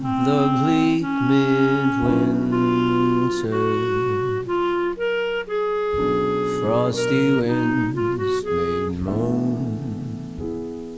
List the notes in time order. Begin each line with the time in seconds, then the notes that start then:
0.00 C4
0.99 C#4
2.49 F4
3.48 F#4
4.45 F4
4.96 A#4
5.47 G#4
6.93 A#4
7.44 D#4
7.93 F4
8.17 F#4
8.42 G#4